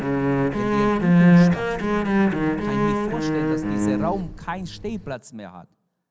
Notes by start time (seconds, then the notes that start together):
0.00 C#3
0.53 G#3
1.01 F3
1.53 A#3
1.80 G#3
2.06 G3
2.32 D#3
2.59 G#3
3.11 D#3
3.62 G#2